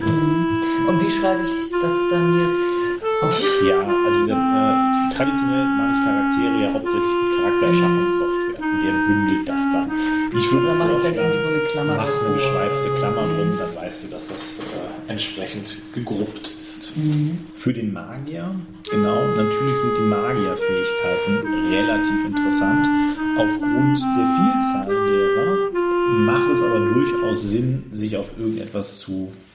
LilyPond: \new Staff \with { instrumentName = "clarinet" } { \time 4/4 \tempo 4 = 70 e'2 f'4. a'8 | g'8 f'8 c'4 cis'2 | f'2 dis'4 cis'8 dis'8 | f'4 ais'4 gis'2 |
dis'1~ | dis'2 gis'2 | ais'4 dis'4 d'4 dis'8 d'8 | c'4 g'4 f'2 | }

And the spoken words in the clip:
Mhm. Und wie schreibe ich das dann jetzt Ja, also wie gesagt, äh, traditionell mache ich Charaktere ja hauptsächlich mit Charaktererschaffungssoftware. Der bündelt das dann. Ich würde Also da mache ich dann irgendwie so eine Klammer machst eine geschweifte so. Klammer Mhm. drum, dann weißt du, dass das äh, entsprechend gegruppt ist. Mhm. Für den Magier, genau, natürlich sind die Magierfähigkeiten relativ interessant. Aufgrund der Vielzahl derer macht es aber durchaus Sinn, sich auf irgendetwas zu